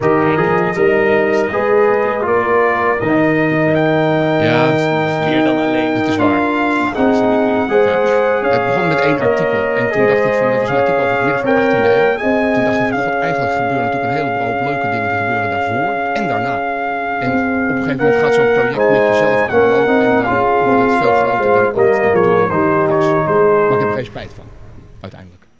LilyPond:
<<
  \new Staff \with { instrumentName = "trumpet" } { \time 4/4 \tempo 4 = 80 dis''2. d''4 | dis''4 g''2.~ | g''16 f''4 fis''2 f''8.~ | f''16 dis''2 f''4 g''8.~ |
g''16 gis''4 f''2~ f''8.~ | f''1 | fis''4 gis''4 fis''4 f''4~ | f''4 dis''8 cis''8 c''8 cis''8 c''4 | }
  \new Staff \with { instrumentName = "horn" } { \time 4/4 ais'4 dis'4 b'4 ais'4~ | ais'1~ | ais'4~ ais'16 gis'4 c''4 cis''8.~ | cis''4~ cis''16 c''4 cis''4.~ cis''16~ |
cis''16 dis''4 cis''2~ cis''8.~ | cis''1~ | cis''4 c''4 ais'4 gis'4 | cis''8 c''8 ais'8 gis'8 g'4 gis'4 | }
  \new Staff \with { instrumentName = "trombone" } { \time 4/4 g'8 gis'8 ais'4 gis'4 f'4 | dis'1~ | dis'16 f'4 dis'4 gis'4.~ gis'16~ | gis'16 ais'4 gis'2 ais'8.~ |
ais'16 gis'2.~ gis'8.~ | gis'1 | ais'4 dis'4 cis'8 dis'8 f'4~ | f'4 ais4 dis'2 | }
  \new Staff \with { instrumentName = "tuba" } { \time 4/4 dis8 f8 g4 gis4 ais4 | dis2. dis'4~ | dis'16 d'4 c'4 gis4 cis'8.~ | cis'16 ais4 gis4 cis'4 c'8 ais16~ |
ais16 c'4 cis'2~ cis'8.~ | cis'2. c'4 | ais4 gis4 ais8 c'8 cis'8 c'8 | ais8 gis8 g8 f8 dis4 gis4 | }
>>